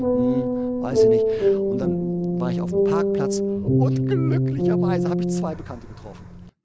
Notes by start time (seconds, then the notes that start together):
0.00 B3
0.93 A3
1.40 G3
1.81 F3
2.71 G3
3.66 C3
4.57 F3